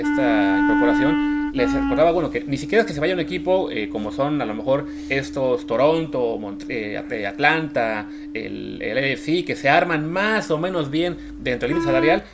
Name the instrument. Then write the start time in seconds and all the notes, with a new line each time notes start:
clarinet
0.00 D4
1.53 C#4
2.04 D4
11.68 E4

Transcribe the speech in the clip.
esta incorporación, les recordaba, bueno, que ni siquiera es que se vaya un equipo eh, como son a lo mejor estos Toronto, eh, eh, Atlanta, el, el que se arman más o menos bien dentro del límite salarial.